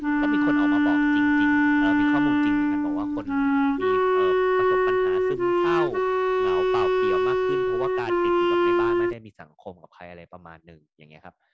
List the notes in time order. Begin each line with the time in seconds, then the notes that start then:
0.00 D4
3.25 C#4
3.78 F#4
5.36 F4
5.90 F#4
8.05 F4